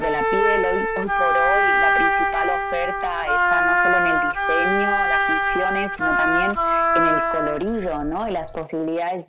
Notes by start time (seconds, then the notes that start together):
0.00 A4
1.07 G4
3.25 F4
4.34 G4
5.99 F4
6.54 E4